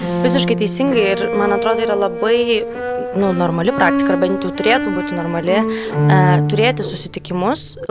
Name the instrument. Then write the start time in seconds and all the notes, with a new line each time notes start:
double bass
0.00 F3
0.93 A#3
2.74 B3
3.22 C4
3.65 C#4
4.54 D4
5.46 A3
5.93 D3